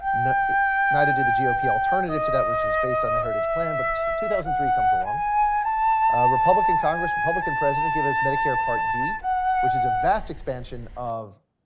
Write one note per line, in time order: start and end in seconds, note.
0.00 2.08 G5
2.08 3.23 D#5
3.23 4.41 E5
4.44 5.03 F#5
5.04 5.63 G#5
5.63 6.82 A5
6.82 7.41 G#5
7.41 9.19 A5
9.21 10.10 F#5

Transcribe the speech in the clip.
No, neither did the GOP alternative to that, which was based on the Heritage Plan. But t- 2003 comes along. Republican Congress, Republican president give us Medicare Part D, which is a vast expansion of